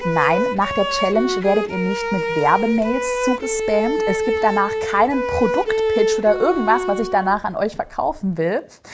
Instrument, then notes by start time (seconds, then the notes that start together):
violin
0.00 B4
0.61 C#5
1.13 F#4
1.43 G#4
1.68 A#4
2.83 B4
3.40 A4
5.10 B4
5.66 A4
6.26 F#4